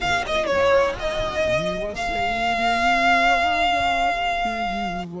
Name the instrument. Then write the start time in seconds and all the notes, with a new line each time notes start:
violin
0.00 F5
0.26 D#5
0.46 C#5
0.99 D#5
1.94 F5